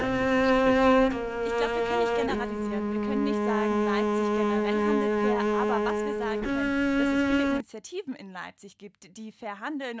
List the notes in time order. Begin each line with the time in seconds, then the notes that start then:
0.00 C4
1.11 A#3
2.31 G#3
6.44 C#4